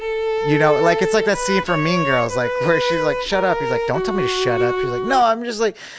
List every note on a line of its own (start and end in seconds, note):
0.00 1.31 A4
1.33 1.65 B4
1.66 2.29 C#5
2.29 3.26 B4
3.30 3.93 A#4
3.93 5.22 F#4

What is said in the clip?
You know, like it's like that scene from Mean Girls, like where she's like, "Shut up." He's like, "Don't tell me to shut up." She's like, "No, I'm just like,"